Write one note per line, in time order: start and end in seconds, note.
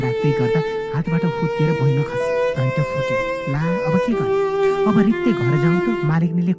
0.00 1.01 A4
1.05 2.07 A#4
2.08 2.54 B4
2.54 3.57 C5
3.60 4.10 B4
4.10 5.10 G4
5.10 6.13 F4